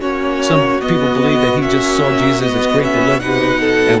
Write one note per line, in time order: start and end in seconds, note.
0.00 0.81 A#3
0.00 0.80 C#4
0.00 3.20 F#4
0.00 0.81 C#5
0.81 1.60 B3
0.81 1.62 B3
0.81 1.61 D#5
1.60 2.42 A#3
1.60 2.39 C#4
1.60 2.41 E5
2.39 2.79 B3
2.39 3.20 B3
2.39 2.81 D#5
2.80 3.20 C#4
2.80 3.20 E5
3.20 4.00 B2
3.20 4.00 D#4
3.20 3.60 B4
3.20 4.00 F#5
3.60 4.00 A4